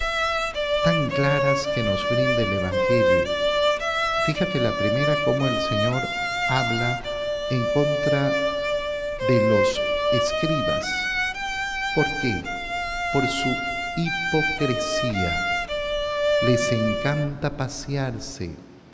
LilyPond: \new Staff \with { instrumentName = "violin" } { \time 4/4 \tempo 4 = 111 e''4 d''4 cis''4 d''4~ | d''4 c''4 d''4 e''4 | d''2 dis''4 f''4~ | f''4 d''2.~ |
d''4 c''4 d''4 dis''4 | fis''4 g''2 f''4~ | f''2 g''4 dis''4 | f''4 d''2. | }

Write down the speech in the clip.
tan claras que nos brinda el Evangelio. Fíjate la primera, cómo el Señor habla en contra de los escribas. ¿Por qué? Por su hipocresía. Les encanta pasearse